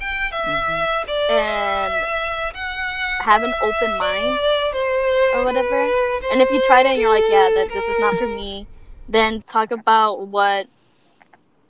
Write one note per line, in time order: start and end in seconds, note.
0.00 0.31 G5
0.31 1.04 E5
1.07 1.43 D5
1.43 2.53 E5
2.53 3.27 F#5
3.29 4.01 E5
4.01 4.72 D5
4.72 5.45 C5
5.47 6.20 B4
6.21 6.94 C5
6.95 7.69 A4
7.69 8.42 A#4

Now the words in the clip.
hmm and have an open mind or whatever. And if you tried it and you're like, yeah, that this is not for me, then talk about what